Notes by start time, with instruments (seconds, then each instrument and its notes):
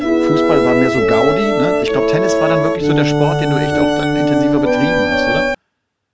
0.00 horn B3 G#4, tuba E4, violin E5
0.94 tuba A3, horn C#4 A4
1.41 horn D4
1.86 horn E4, violin C#5
2.78 tuba D3, horn D4, violin F#5
3.72 tuba D4
4.62 tuba B3, horn B4, violin G5
5.09 horn C#5